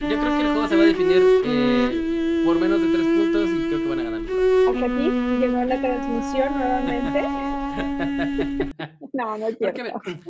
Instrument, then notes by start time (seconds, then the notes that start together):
viola
0.01 D4
0.70 E4
0.94 F#4
1.44 B3
1.90 E4
4.28 F#4
4.72 B3
5.69 C#4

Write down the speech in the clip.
Yo creo que el juego se va a definir eh, por menos de tres puntos y creo que van a ganar los Bro. Hasta aquí llegó la transmisión nuevamente. no, no es cierto.